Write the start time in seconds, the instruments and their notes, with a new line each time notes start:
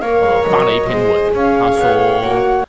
0.00 double bass A#3, horn A#4, viola C#5, flute F5
0.23 double bass G#3
0.44 double bass F#3, flute D#5
0.87 double bass G#3, horn G#4, viola C5
1.33 double bass C#4, viola C#5, flute F5
1.78 double bass B3
2.22 double bass A#3, horn F#4, flute F#5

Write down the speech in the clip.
呃发了一篇文，她说